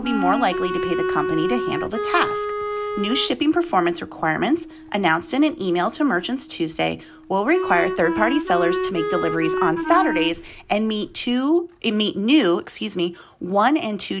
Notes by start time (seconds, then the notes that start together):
0.00 C#4
0.48 F#4
1.91 G#4
3.29 D#4
7.51 F#4
7.99 E4
8.44 F#4
8.93 G#4
9.37 F#4
9.74 E4
9.83 D#4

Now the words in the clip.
be more likely to pay the company to handle the task. New shipping performance requirements announced in an email to merchants Tuesday will require third-party sellers to make deliveries on Saturdays and meet two meet new, excuse me, 1 and 2